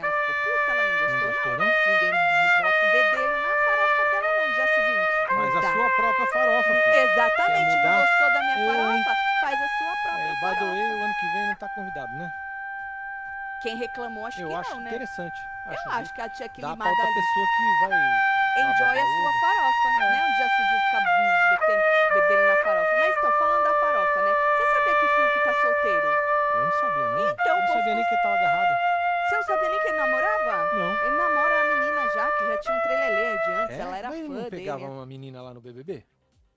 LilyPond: \new Staff \with { instrumentName = "trumpet" } { \time 4/4 \tempo 4 = 57 d''4. dis''8 f''8 dis''8 d''4 | dis''4 c''4 dis''4 f''4 | g''4 gis''2 g''4~ | g''1 |
ais''4 g''4 ais''4 g''4 | f''8 dis''8 d''8 dis''8 d''2~ | d''2 f''2 | dis''4 d''2 e''4 | }